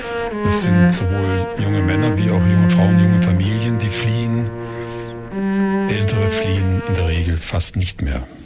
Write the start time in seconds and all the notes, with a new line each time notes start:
0.00 A#3
0.31 G#3
0.62 F3
0.95 A#3
1.59 D#3
2.17 F3
3.45 A#2
5.31 G3
5.93 A3
6.59 A#3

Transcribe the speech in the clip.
Es sind sowohl junge Männer wie auch junge Frauen, junge Familien, die fliehen Ältere fliehen in der Regel fast nicht mehr.